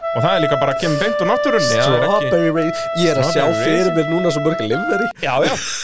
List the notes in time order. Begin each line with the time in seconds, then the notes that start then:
0.00 E5
0.82 D5
2.54 E5
4.70 F5